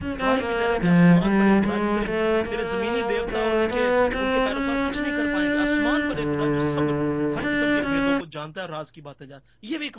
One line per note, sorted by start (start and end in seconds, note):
0.01 0.19 C#4
0.19 0.39 C4
0.39 0.80 A#3
0.82 1.22 F3
1.22 1.63 G3
1.65 2.06 G#3
2.06 2.45 A3
2.45 3.27 A#3
3.31 3.70 A3
3.70 4.11 B3
4.13 4.51 C4
4.51 4.92 C#4
4.93 6.14 D4
6.14 7.37 D3
7.42 7.83 D4
7.83 8.21 C#4